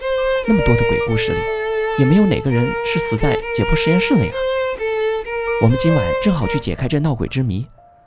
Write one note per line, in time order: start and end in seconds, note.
0.00 0.44 C5
0.44 1.08 A#4
1.08 2.45 A4
2.49 3.18 A#4
3.20 3.41 A4
3.41 4.31 A#4
4.31 4.77 C5
4.78 5.24 A4
5.24 5.69 A#4
5.69 6.38 C5
6.41 6.64 A#4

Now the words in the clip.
那么多的鬼故事里，也没有哪个人是死在解剖实验室了呀。我们今晚正好去解开这闹鬼之谜，